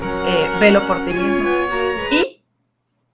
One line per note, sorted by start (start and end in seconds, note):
0.00 1.12 F#3
0.00 1.12 C#4
0.00 1.11 A#4
0.00 1.09 F#5
1.09 1.68 F4
1.09 2.09 C#5
1.09 1.64 G#5
1.16 1.43 C#4
1.43 1.70 B3
1.69 1.96 A#3
1.69 1.96 F#4
1.69 2.23 A#5
1.96 2.23 G#3
1.96 2.23 B4
2.09 2.23 B4